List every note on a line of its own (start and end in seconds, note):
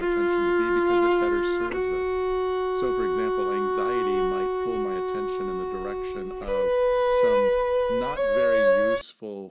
0.00 1.71 F4
1.72 6.43 F#4
6.47 8.15 B4
8.15 9.01 C#5